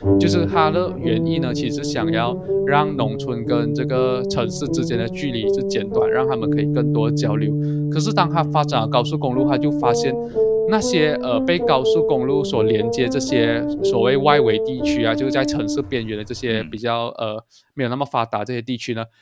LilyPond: \new Staff \with { instrumentName = "tuba" } { \time 4/4 \tempo 4 = 122 g,4 g8 fis8 e4 d4 | e8 fis8 g4 cis4 d4 | g4 fis8 e8 fis4 g4 | a4 d2.~ |
d2. d'4 | ais4 a4 b4 c'8 ais8 | a4 g8 a8 ais8 c'8 d'4 | g4 a4 d'2 | }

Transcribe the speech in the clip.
就是他的原意呢，其实是想要让农村跟这个城市之间的距离是减短，让他们可以更多交流。可是当他发展了高速公路，他就发现那些呃被高速公路所连接这些所谓外围地区啊，就是在城市边缘的这些比较呃没有那么发达这些地区呢，